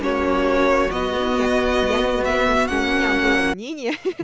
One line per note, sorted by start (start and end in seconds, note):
0.00 0.88 A#3
0.00 0.88 C#4
0.00 3.54 F#4
0.00 0.91 C#5
0.91 2.68 B3
0.91 2.69 B3
0.91 2.23 D#5
2.24 2.67 E5
2.67 3.54 A#3
2.67 3.54 C#4
2.67 3.54 F#5